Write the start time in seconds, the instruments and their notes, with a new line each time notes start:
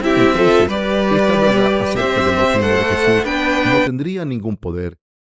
0.00 cello C4, viola E4, violin G4 E5
0.36 viola F4, violin A4
0.66 cello G3, viola G4, violin B4 D5
1.96 cello C4, violin C5 E5
2.60 cello A3, viola A4, violin F#5
3.24 cello B3, viola D4, violin B4 G5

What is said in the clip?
entonces esta verdad acerca del bautismo de Jesús no tendría ningún poder.